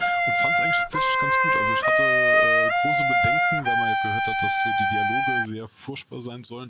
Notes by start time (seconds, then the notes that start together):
0.00 F5
0.93 C5
1.81 D#5
2.69 F5
3.64 G5